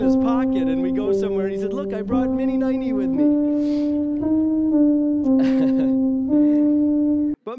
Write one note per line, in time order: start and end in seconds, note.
0.00 1.03 C4
1.03 2.09 G3
2.10 3.15 C4
3.15 4.20 D4
4.21 4.71 D#4
4.71 5.23 D4
5.23 6.28 C4
6.28 7.33 D4